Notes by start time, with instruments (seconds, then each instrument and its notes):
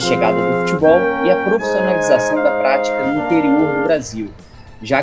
0.00 tuba F3, trombone C4, horn G#4, trumpet F5
0.81 tuba A#3, trombone C#4, horn A#4, trumpet G5
1.58 tuba G#3, trombone D#4, horn C5, trumpet G#5
2.36 trumpet F5
3.14 tuba A#3, trombone D4, horn A#4
3.55 horn G#4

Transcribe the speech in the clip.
chegada do futebol e a profissionalização da prática no interior do Brasil, já